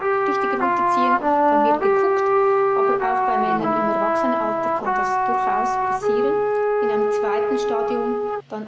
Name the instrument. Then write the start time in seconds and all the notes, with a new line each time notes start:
trombone
0.00 G4
0.60 F4
1.21 D4
1.80 G4
3.00 F#4
3.62 E4
4.85 F#4
6.01 G#4